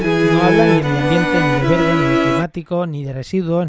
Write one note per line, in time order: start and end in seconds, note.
0.00 0.82 E3
0.00 0.82 E4
0.00 0.41 G#4
0.00 0.80 G#5
0.41 0.81 A4
0.82 1.62 B3
0.82 1.62 D4
0.82 2.42 B4
0.82 1.62 F#5
1.62 2.42 C#4
1.62 2.42 E4
1.62 2.43 E5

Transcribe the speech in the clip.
No habla ni de medio ambiente, ni de verde, ni de climático, ni de residuos,